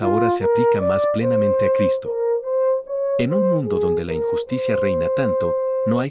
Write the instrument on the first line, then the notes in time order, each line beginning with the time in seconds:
horn
0.01 F4
0.41 A#4
0.79 D5
1.21 C5
2.04 A#4
2.43 C5
2.86 C#5
3.27 C5
3.63 G#4
4.06 A#4
4.47 C5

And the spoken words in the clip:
ahora se aplican más plenamente a Cristo. En un mundo donde la injusticia reina tanto, no hay